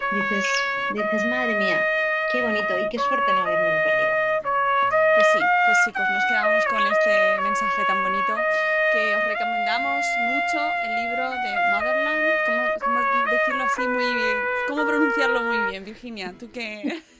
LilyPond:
\new Staff \with { instrumentName = "trumpet" } { \time 4/4 \tempo 4 = 122 cis''2 dis''2~ | dis''2 cis''4 dis''4~ | dis''4 cis''4 dis''4 f''4 | fis''4 dis''8 cis''8 dis''4 cis''4~ |
cis''4 dis''2 f''4~ | f''2. fis''8 f''8 | dis''2 cis''4 dis''8 cis''8 | b'2 ais'2 | }